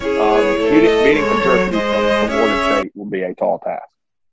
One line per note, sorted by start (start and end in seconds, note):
0.00 0.28 C#4
0.00 1.11 E4
0.00 0.59 G#4
0.00 0.83 C#5
0.28 0.57 B3
0.57 1.12 A3
0.57 1.15 A4
0.83 1.12 D#5
1.11 1.40 G#3
1.11 1.68 A4
1.11 1.71 C#5
1.43 1.72 F#3
1.71 2.28 G#3
1.71 2.83 G#4
1.71 2.27 C5
1.71 2.29 D#5
2.27 2.83 C#4
2.27 2.83 C#5
2.27 2.83 E5